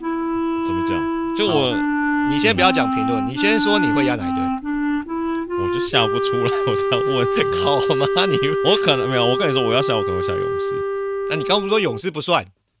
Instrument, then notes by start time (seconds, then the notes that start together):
clarinet
0.00 E4
1.67 D4
2.53 C4
3.33 D4
4.17 C4
4.61 D4
5.05 E4
5.47 F4
5.90 G4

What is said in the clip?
怎么讲？就我，你先不要讲评论，嗯、你先说你会压哪一队？我就下不出来，我才问你。好吗？你我可能没有，我跟你说，我要下，我可能会下勇士。那你刚刚不是说勇士不算？